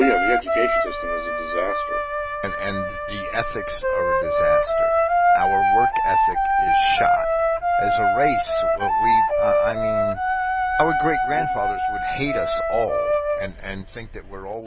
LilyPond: \new Staff \with { instrumentName = "flute" } { \time 4/4 \tempo 4 = 142 f''4 e''4 d''2~ | d''1~ | d''4 c''4 d''4 e''4 | f''8. g''4~ g''16 a''4 g''4~ |
g''8 f''8 e''4 f''2 | e''8. g''16 a''4 d''4 e''4 | fis''1~ | fis''4 e''4. d''4. | }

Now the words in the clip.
yeah, the education system is a disaster. And and the ethics are a disaster. Our work ethic is shot. As a race, what we uh, I mean our great grandfathers would hate us all and and think that we're all